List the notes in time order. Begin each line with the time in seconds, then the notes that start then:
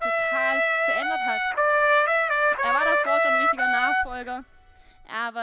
0.00 E5
1.01 F#5
1.56 D5
2.06 E5
2.29 D5
2.57 C#5
2.79 D5
3.05 E5
3.57 F#5